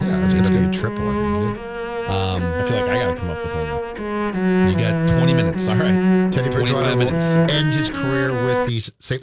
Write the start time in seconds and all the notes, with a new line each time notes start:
0.00 F#3
0.80 G#3
1.55 A#3
2.39 B3
3.17 A#3
3.98 G#3
4.33 F#3
4.73 E3
5.54 F#3
6.32 B2
7.09 E3
7.51 D#4
7.91 C#4
8.29 B3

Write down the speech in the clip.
Yeah, that's going to be a triple, I think. good. Um, I feel like I got to come up with one now. you got 20 minutes. All right. Teddy 25 Bridgewater will minutes. end his career with the St.